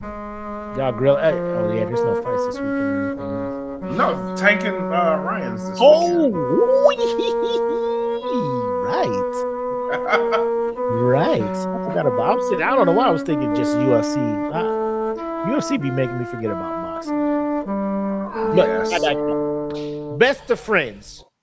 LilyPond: \new Staff \with { instrumentName = "bassoon" } { \time 4/4 \tempo 4 = 95 gis2 f4 ais8 b8 | cis'4 cis4 fis2~ | fis2 b4 ais4~ | ais4 b2. |
ais4 b4 fis4 b4 | cis'4 d'2 a4 | e'4 f'4 e'4 d'4 | g4 a4 d2 | }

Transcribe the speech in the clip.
Y'all grill. Hey, oh yeah, there's no fights this weekend or anything, huh? No, Tank and uh, Ryan's this weekend. Oh, right, right. I forgot about. I'm sitting. I don't know why I was thinking just UFC. Uh, UFC be making me forget about boxing, man. But Yes. Best of friends